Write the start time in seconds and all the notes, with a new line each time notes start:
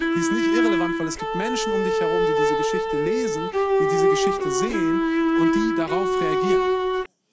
0.00 E4
1.18 A4
3.52 G4
4.40 F#4
4.72 E4
5.88 F#4